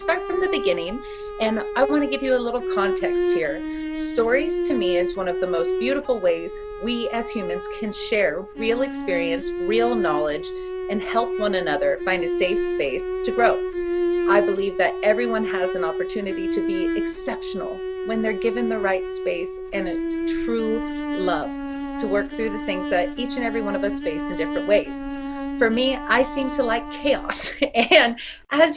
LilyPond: \new Staff \with { instrumentName = "viola" } { \time 4/4 \tempo 4 = 70 g'4 gis'2 fis'8 f'8 | dis'4 f'4 fis'4 gis'4~ | gis'2 cis'4 f'4 | fis'2 f'4 fis'4 |
f'4 fis'2 e'4 | fis'2. e'4 | d'4 cis'4 d'4 cis'4 | d'4 cis'4 d'2 | }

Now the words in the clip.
start from the beginning. And I want to give you a little context here. Stories to me is one of the most beautiful ways we as humans can share real experience, real knowledge, and help one another find a safe space to grow. I believe that everyone has an opportunity to be exceptional when they're given the right space and a true love to work through the things that each and every one of us face in different ways for me, I seem to like chaos. and as